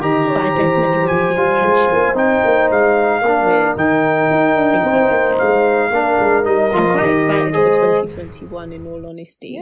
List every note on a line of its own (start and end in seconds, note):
0.00 0.55 D#3
0.00 1.34 G4
0.00 0.28 D#5
0.00 1.07 A#5
0.28 0.53 C#5
0.53 1.09 E3
0.53 3.21 C5
1.07 1.36 F3
1.07 2.14 G#5
1.36 1.62 G3
1.36 2.15 F4
1.62 1.89 G#3
1.92 2.14 A#3
2.14 2.41 C4
2.14 3.22 D#4
2.14 2.70 G5
2.44 2.70 A#3
2.70 3.21 G#3
2.70 3.77 F5
3.21 3.75 A#3
3.21 3.77 D4
3.21 4.83 A#4
3.76 4.29 D#3
3.76 5.91 D#4
3.76 5.38 G5
4.30 4.55 D#4
4.55 4.82 D4
4.83 5.10 C4
4.83 5.89 C5
5.10 5.37 A#3
5.38 5.90 G#3
5.38 6.44 F5
5.89 6.16 A#3
5.89 6.43 D4
5.89 7.50 A#4
6.19 6.45 G#3
6.43 6.72 G3
6.43 6.70 D#4
6.43 8.05 D#5
6.72 6.99 F3
6.72 6.97 F4
6.97 7.55 D#3
6.97 7.51 G4
7.52 8.08 G#3
7.52 8.06 G#4
7.52 8.07 C5